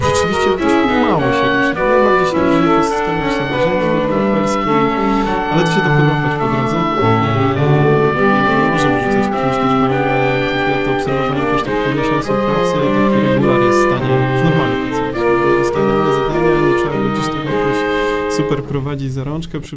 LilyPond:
<<
  \new Staff \with { instrumentName = "oboe" } { \time 4/4 \tempo 4 = 103 dis''4 e''4 fis''4 d''4 | e''4 fis''2 e''4~ | e''4 fis''2 e''4~ | e''4 d''2. |
e''4 g''2 dis''8 d''8 | c''8 d''8 dis''4 d''8 c''8 d''4 | c''2 d''4 dis''4 | d''4 dis''4 c''2 | }
  \new Staff \with { instrumentName = "saxophone" } { \time 4/4 b'8 ais'8 gis'4 cis''4 b'4~ | b'8 a'4. b'2 | a'2.~ a'8 e'8 | a'8 g'8 fis'4 g'2~ |
g'1 | gis'8 ais'8 c''2 b'4 | g'4. a'8 ais'2~ | ais'2 gis'2 | }
  \new Staff \with { instrumentName = "viola" } { \time 4/4 gis'8 fis'8 e'8 dis'8 cis'4 fis'4 | e'4 d'2. | cis'4 d'2. | cis'4 a4 b8 c'8 d'8 b8 |
c'4 d'2 c'8 d'8 | dis'4 gis'4 d'8 dis'8 f'4 | dis'2 f'4 g'4 | f'4 dis'2. | }
  \new Staff \with { instrumentName = "double bass" } { \time 4/4 gis4 cis'8 b8 ais4 b4 | cis'4 d'8 cis'8 b8 a8 g4 | a8 g8 fis8 e8 d4 a4 | a,4 d4 g8 a8 b8 g8 |
c'4 b2 c'8 ais8 | gis4 g8 f8 g2 | c4 c'4 ais8 gis8 g8 gis8 | ais8 gis8 g8 dis8 gis2 | }
>>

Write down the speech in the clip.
Rzeczywiście dość mało się różni, nie? Bardziej się różni ekosystemem gdzieś tam narzędzi deweloperskich, ale to się da podłapać po drodze. Yy, I no, można by rzucać jakimiś liczbami, ale jak ja to obserwowałem też tak po miesiącu pracy, taki regular jest w stanie już normalnie pracować. Jakby dostaje tak. normalnie zadania, nie trzeba go gdzieś tam jakoś super prowadzić za rączkę przy